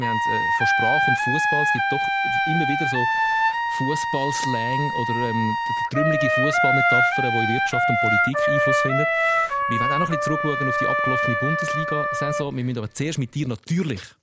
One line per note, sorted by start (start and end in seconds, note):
0.00 0.59 A#5
0.59 1.18 G5
1.18 1.77 G#5
1.77 2.94 G5
2.94 3.52 A5
3.52 5.89 A#5
5.94 6.53 D#5
6.53 7.11 F5
7.11 7.70 G5
7.71 8.31 F5
8.33 8.89 D5
8.89 9.48 E5
9.49 10.08 C#5
10.10 12.48 D5